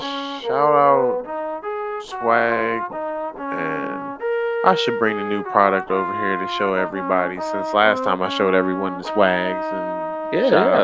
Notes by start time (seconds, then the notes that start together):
0.00 C#4
0.41 A#3
0.81 B3
1.24 D#4
1.62 G#4
2.10 F#4
2.48 F4
2.92 D#4
3.37 C#4
4.19 A#4
5.04 G#4
5.45 F#4
5.88 F4
6.73 D#4
6.92 C#4
7.37 D#4
7.82 C4
8.19 C#4
9.05 D#4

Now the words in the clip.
shout out Swag, and I should bring the new product over here to show everybody. Since last time I showed everyone the swags and Yeah, yeah,